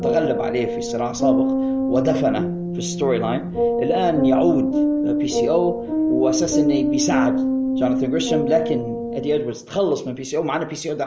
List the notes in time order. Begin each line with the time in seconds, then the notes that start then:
0.00 A#3
1.19 C4
2.35 F3
3.55 A#3
4.14 C4
4.71 D4
5.32 A#3
5.87 D#4
6.51 D4
7.09 C4
8.25 A#3